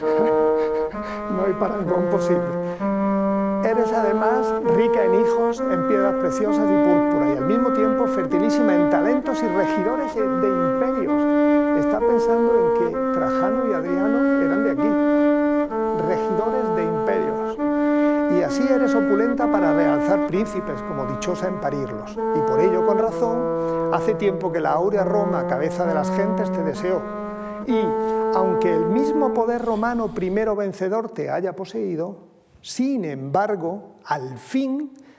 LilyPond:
\new Staff \with { instrumentName = "bassoon" } { \time 4/4 \tempo 4 = 65 dis4 gis4 f4 g4 | a4 ais4 c'4 d'4 | c'4 d'4 dis'4 c'4 | d'4 ais4 c'4 cis'4 |
d'4 a2 d'4 | cis'4 d'4 gis2 | a4 e2 f4 | fis4 gis4 a2 | }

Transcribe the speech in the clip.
no hay parangón posible. Eres además rica en hijos, en piedras preciosas y púrpura, y al mismo tiempo fertilísima en talentos y regidores de imperios. Está pensando en que Trajano y Adriano eran de aquí, regidores de imperios. Y así eres opulenta para realzar príncipes, como dichosa en parirlos. Y por ello, con razón, hace tiempo que la áurea Roma, cabeza de las gentes, te deseó. Y aunque el mismo poder romano primero vencedor te haya poseído, sin embargo, al fin,